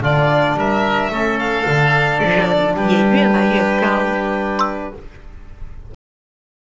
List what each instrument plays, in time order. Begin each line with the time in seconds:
0.00 double bass D3, trombone D4, oboe F4, violin D5
0.54 double bass G3, oboe A#4, violin E5
1.10 double bass A3, trombone C#4, oboe A4
1.38 violin F5
1.66 double bass D3, trombone D4
2.19 double bass F3, violin D5
2.73 double bass G3, oboe G4, violin B4